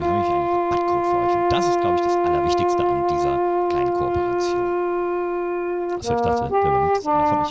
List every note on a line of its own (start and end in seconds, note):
0.00 5.99 F4
6.00 6.50 A#3
6.50 7.00 G4
7.01 7.50 D4